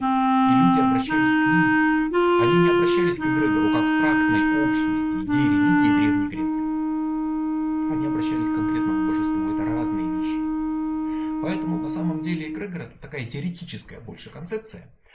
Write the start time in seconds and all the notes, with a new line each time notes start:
0.00 C4
1.07 D#4
2.10 F4
3.17 D#4
5.24 D4
6.30 D#4